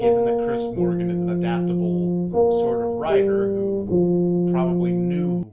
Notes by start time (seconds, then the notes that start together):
0.00 A#3
0.76 F3
2.33 A#3
3.08 G3
3.90 F3